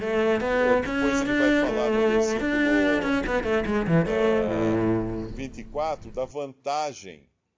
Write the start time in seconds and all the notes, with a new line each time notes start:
0.00 A3
0.41 B3
0.85 C#4
1.26 D4
1.67 A3
2.40 D4
3.02 C#4
3.26 B3
3.43 A3
3.66 G#3
3.87 E3
4.06 A3
4.47 A2